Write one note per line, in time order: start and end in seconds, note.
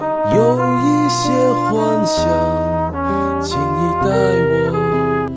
0.00 0.57 D#4
0.57 1.74 F4
1.75 2.92 D#4
2.92 3.50 C#4
3.50 4.09 F4
4.11 4.70 A#4
4.72 5.28 G#4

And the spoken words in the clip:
有一些幻想，请你带我